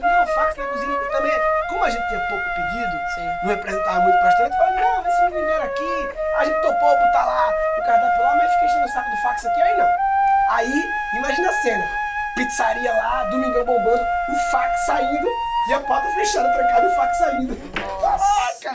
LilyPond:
\new Staff \with { instrumentName = "flute" } { \time 4/4 \tempo 4 = 110 f''8 dis''8 cis''4 dis''4 f''4~ | f''2~ f''8. dis''8 f''8.~ | f''16 fis''4 f''8 dis''8 cis''4 dis''8.~ | dis''16 f''4 dis''4 f''4.~ f''16~ |
f''16 gis''4 f''4 g''4 gis''8.~ | gis''1 | dis''4 f''2. | ais''4 gis''4 f''2 | }